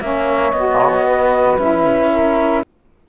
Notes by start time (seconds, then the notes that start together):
0.00 A#3 C#4 C#5 E5
0.51 B3 F#4 D#5
1.06 B4
1.58 C#4 E4 E5
2.10 A#4